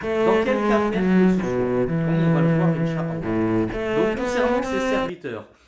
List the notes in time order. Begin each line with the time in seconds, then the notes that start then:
0.02 A3
0.46 G#3
0.94 F#3
1.42 B2
1.87 E3
3.21 A2
3.72 A3
4.17 B3
4.63 C4